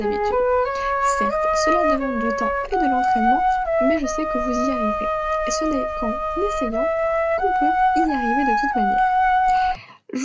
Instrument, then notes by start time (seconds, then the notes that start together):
flute
0.00 G#4
0.31 B4
0.65 C#5
1.30 D#5
1.99 C#5
2.70 F#5
3.65 E5
4.02 D#5
6.71 E5
7.38 F#5
8.07 G#5
8.72 F#5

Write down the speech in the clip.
habitude. Certes, cela demande du temps et de l'entraînement, mais je sais que vous y arriverez. Et ce n'est qu'en essayant qu'on peut y arriver de toute manière. Je